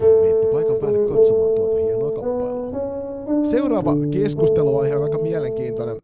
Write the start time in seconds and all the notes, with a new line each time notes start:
0.00 A3
0.81 G#3
1.12 A3
2.21 B3
2.72 C#4
3.26 D4
3.81 D3
4.36 A3